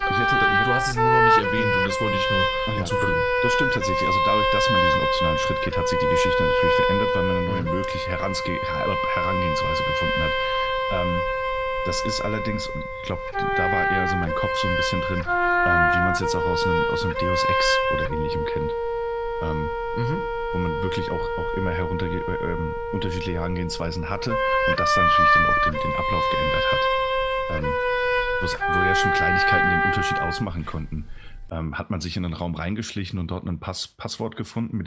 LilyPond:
\new Staff \with { instrumentName = "oboe" } { \time 4/4 \tempo 4 = 63 g'4 a'8 b'8 c''4 b'4 | c''2 b'2 | c''1~ | c''2 g'4 c''4 |
f'4 ais'4 c''4 ais'4~ | ais'1~ | ais'4. c''8 d''4 c''4~ | c''4 b'4 g'2 | }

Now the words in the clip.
Ich hätte- ich hätte- du hast es nur noch nicht erwähnt und das wollte ich nur ja, hinzufügen. Das stimmt tatsächlich. Also dadurch, dass man diesen optionalen Schritt geht, hat sich die Geschichte natürlich verändert, weil man eine neue Mhm. mögliche Herange Her- Herangehensweise gefunden hat. Ähm, das ist allerdings, und ich glaube, da war eher so mein Kopf so ein bisschen drin, ähm, wie man es jetzt auch aus einem, aus einem Deus Ex oder ähnlichem kennt. Ähm, Mhm. wo man wirklich auch, auch immer herunter, äh, ähm, unterschiedliche Herangehensweisen hatte und das dann natürlich dann auch den, den Ablauf geändert hat. Ähm, wo ja schon Kleinigkeiten den Unterschied ausmachen konnten. Ähm, hat man sich in einen Raum reingeschlichen und dort ein Pass, Passwort gefunden, mit